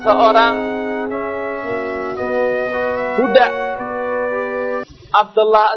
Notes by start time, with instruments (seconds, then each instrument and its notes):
0.00 tuba C4, trombone D#4, horn G#4, trumpet F#5
1.09 trombone C#4, tuba C#4, trumpet E5
1.63 tuba A#3, horn F#4
2.16 trombone B3, tuba B3, trumpet D#5
2.70 trombone F#4, horn B4
2.96 trumpet E5
3.23 tuba A#3, horn C#5, trumpet F#5
3.76 tuba B3, horn B4, trumpet D5
4.30 trombone G4